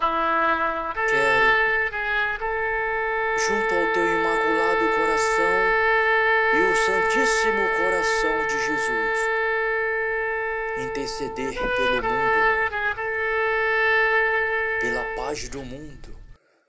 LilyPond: \new Staff \with { instrumentName = "oboe" } { \time 4/4 \tempo 4 = 125 e'2 a'2 | gis'4 a'2.~ | a'1~ | a'1~ |
a'1~ | a'1 | b'4 a'4. gis'8 a'4~ | a'1 | }